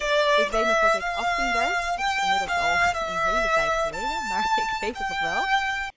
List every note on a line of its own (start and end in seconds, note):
0.00 0.49 D5
0.52 1.00 E5
1.00 1.97 F5
1.97 2.46 G5
2.48 2.93 F5
2.93 3.92 E5
3.92 4.90 A5
4.94 5.90 G5